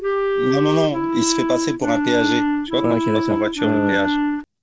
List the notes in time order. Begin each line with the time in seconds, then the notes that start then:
0.00 G4
0.90 E4
1.79 D4
2.67 E4
3.54 D4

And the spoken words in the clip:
Non, non, non, il se fait passer pour un PAG. Tu vois, quand Ah, tu passes en voiture, Ouais, le péage.